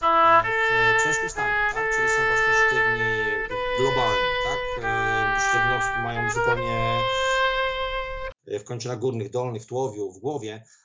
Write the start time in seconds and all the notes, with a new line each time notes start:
0.01 E4
0.42 A4
1.35 G#4
1.74 A4
3.49 B4
4.81 G4
6.15 G#4
6.35 A#4
6.55 C5